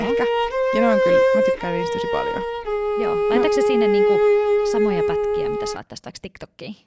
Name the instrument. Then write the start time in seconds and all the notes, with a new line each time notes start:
violin
0.00 A#4
0.51 C5
1.58 A#4
2.64 G#4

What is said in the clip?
ehkä. Ja ne on kyllä, mä tykkään niistä tosi paljon. Joo, laitatko no. sinne niinku samoja pätkiä, mitä sä laittaisit vaikka TikTokkiin?